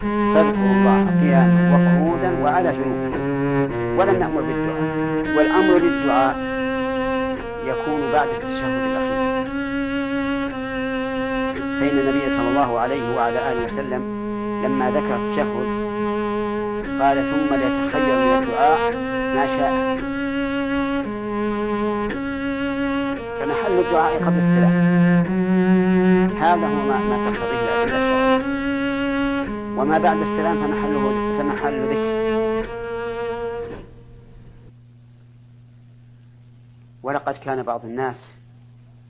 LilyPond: \new Staff \with { instrumentName = "cello" } { \time 4/4 \tempo 4 = 57 gis8 g8 f4 c4 cis8 ais,8 | dis4 dis'8 cis'8 c'4 ais4 | c'4 cis'4 c'4 cis'4 | ais4 gis2. |
cis'4 c'8 ais8 c'4 cis'4 | gis4 cis'4 ais4 f4 | fis4 gis4 ais8 c'8 cis'4 | gis2 a4 ais4 | }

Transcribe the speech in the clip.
فاذكروا الله قياما وقعودا وعلى جنوبكم. ولم يأمر بالدعاء والأمر بالدعاء يكون بعد التشهد الأخير. فإن النبي صلى الله عليه وعلى آله وسلم لما ذكر التشهد قال ثم ليتخير من الدعاء ما شاء. فمحل الدعاء قبل السلام. هذا هو ما, تقتضيه الأدلة الشرعية. وما بعد السلام فمحله فمحل ذكر. ولقد كان بعض الناس